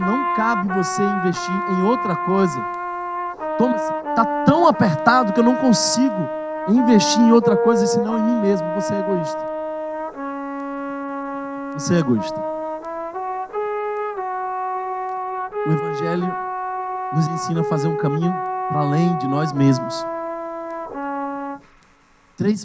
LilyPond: \new Staff \with { instrumentName = "trombone" } { \time 4/4 \tempo 4 = 89 f'4 fis'4 f'2~ | f'4 dis'4 d'4 dis'4~ | dis'2 d'4 ais4 | dis'2. cis'4~ |
cis'2 dis'4 e'8 fis'8 | gis'4 fis'2 gis'4 | fis'2 gis'4 fis'4~ | fis'4 e'2 cis'4 | }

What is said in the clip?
não cabe você investir em outra coisa, Thomas, está tão apertado que eu não consigo investir em outra coisa senão em mim mesmo. Você é egoísta. Você é egoísta. O Evangelho nos ensina a fazer um caminho para além de nós mesmos. Três